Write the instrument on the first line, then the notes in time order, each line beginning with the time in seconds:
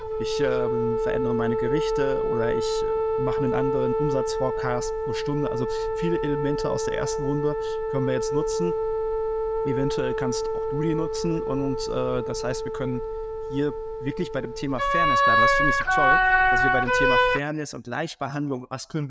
oboe
0.00 A4
14.78 C#5
15.86 F#4
16.86 B4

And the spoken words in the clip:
ich ähm, verändere meine Gerichte oder ich äh, mache einen anderen Umsatzforecast pro Stunde. Also viele Elemente aus der ersten Runde können wir jetzt nutzen. Eventuell kannst auch du die nutzen und äh, das heißt, wir können hier wirklich bei dem Thema Fairness bleiben. Das finde ich so toll, dass wir bei dem Thema Fairness und Gleichbehandlung, was können